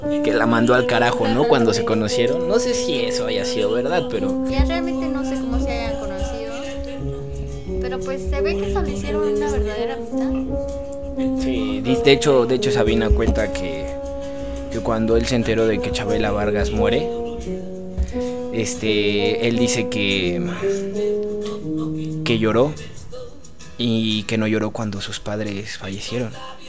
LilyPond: \new Staff \with { instrumentName = "tuba" } { \time 4/4 \tempo 4 = 86 d'4 b4 ais4 b4~ | b2 c'2 | cis'2 cis4 fis4 | g4 gis4 ais8 c'8 cis'4 |
c'4 ais4 gis4 cis'4~ | cis'2~ cis'8 b8 ais8 gis8 | ais4 fis4 b4 gis8 ais8 | b4 f8 g8 gis4 dis4 | }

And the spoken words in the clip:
que la mandó al carajo, ¿no? Cuando se conocieron. No sé si eso haya sido verdad, pero Ya realmente no sé cómo se hayan conocido. Pero pues se ve que establecieron una verdadera amistad. Sí, de hecho, de hecho Sabina cuenta que, que cuando él se enteró de que Chabela Vargas muere, este, él dice que que lloró y que no lloró cuando sus padres fallecieron,